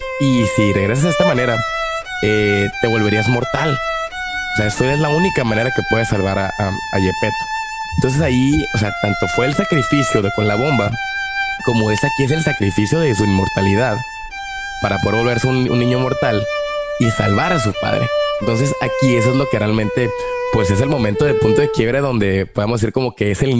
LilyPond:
\new Staff \with { instrumentName = "violin" } { \time 4/4 \tempo 4 = 88 c''4. d''8 e''4 fis''4 | g''4 e''4 fis''4 a''4 | g''4 a''2.~ | a''8 g''8 f''4 e''4 f''4 |
g''4 a''4 g''8 a''4.~ | a''4 g''2 d''4~ | d''4 e''4 d''4 c''4~ | c''4 b'2 a'4 | }